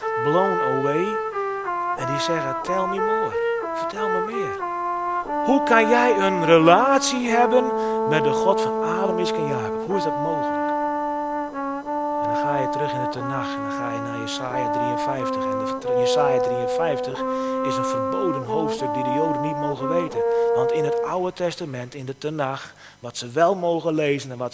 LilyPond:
\new Staff \with { instrumentName = "trombone" } { \time 4/4 \tempo 4 = 91 a'2 g'8 f'8 e'4 | f'8 a'8 ais'8 e'8 a'8 g'8 f'4 | d'2 cis'4 a4~ | a2. d'4~ |
d'4. cis'8 d'2 | cis'2 d'4 c'4 | b2 c'2 | a8 d'4. c'8 ais4. | }